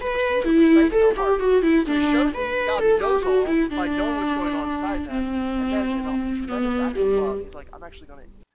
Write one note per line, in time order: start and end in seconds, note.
0.00 0.44 B4
0.44 0.91 E4
0.91 1.14 A4
1.16 1.39 G4
1.39 1.62 F#4
1.62 1.85 E4
1.86 2.32 D4
2.34 2.79 B4
2.79 3.00 A4
3.00 3.22 G4
3.22 3.45 F#4
3.47 3.70 E4
3.70 5.08 D4
5.08 6.48 C4
6.48 6.94 B3
6.95 7.41 G3